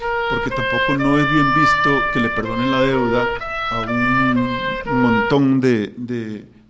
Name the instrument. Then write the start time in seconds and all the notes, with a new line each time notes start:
oboe
0.00 A#4
0.50 C5
0.98 D5
2.43 C5
2.92 A#4
3.40 E5
3.87 D5
4.35 C5
4.85 A#4